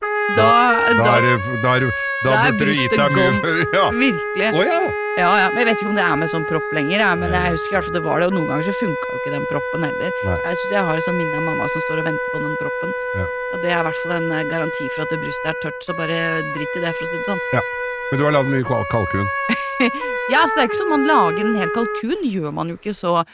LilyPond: \new Staff \with { instrumentName = "trumpet" } { \time 4/4 \tempo 4 = 87 gis'4 ais'8 c''8 cis''2 | c''4 gis'2.~ | gis'1 | b'1~ |
b'1~ | b'2. cis''4 | b'2. cis''4~ | cis''4 b'8 a'8 gis'2 | }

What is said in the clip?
da, da, da, er da, da Da er burde du gitt brystet deg mye før. Ja. Virkelig. Å ja! Ja, ja. Men jeg vet ikke om det er med sånn propp lenger, jeg, men Nei, jeg husker i hvert fall det var det, og noen ganger så funka jo ikke den proppen heller. Nei. Jeg syns jeg har et sånt minne av mamma som står og venter på den proppen. Ja. Og det er i hvert fall en eh, garanti for at det brystet er tørt, så bare dritt i det, for å si det sånn. Men du har lagd mye kalkun. Ja, altså det er ikke sånn man lager en hel kalkun, gjør man jo ikke så,